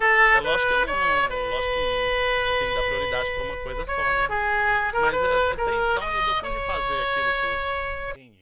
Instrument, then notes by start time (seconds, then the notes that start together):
oboe
0.00 A4
0.44 B4
0.86 C#5
1.29 B4
3.87 C#5
4.29 G#4
4.93 A#4
5.12 B4
5.57 A#4
6.00 D#5
6.43 C#5